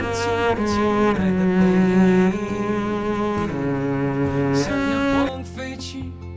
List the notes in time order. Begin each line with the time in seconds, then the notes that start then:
0.00 A#3
0.57 G#3
1.17 F#3
2.32 G#3
3.50 C#3
4.68 C#4